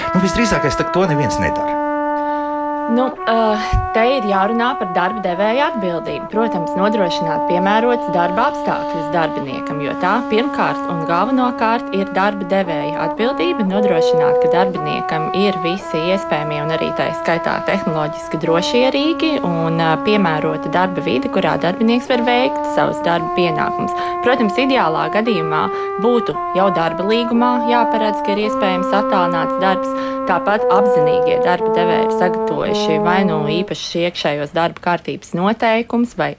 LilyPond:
\new Staff \with { instrumentName = "trombone" } { \time 4/4 \tempo 4 = 57 e'4 d'2 fis'4~ | fis'4 e'4 d'2~ | d'4 cis'2. | d'8 cis'8 b4 fis'4 e'4~ |
e'4. d'8 cis'2~ | cis'4 d'4 f'2 | g'4 f'8 e'8 d'4 c'4~ | c'4 b4 a4 gis4 | }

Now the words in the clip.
Nu, visdrīzākais, ka to neviens nedara. Nu, uh, te ir jārunā par darba devēja atbildību. Protams, nodrošināt piemērots darba apstākļus darbiniekam, jo tā pirmkārt un galvenokārt ir darba devēja atbildība nodrošināt, ka darbiniekam ir visi iespējamie un arī tā skaitā tehnoloģiski drošie rīki un uh, piemērota darba vide, kurā darbinieks var veikt savus darba pienākumus. Protams, ideālā gadījumā būtu jau darba līgumā jāparedz, ka ir iespējams attālināts darbs. Tāpat apzinīgie darba devēji ir sagatavojuši tieši vai nu īpaši iekšējos darba kārtības noteikums vai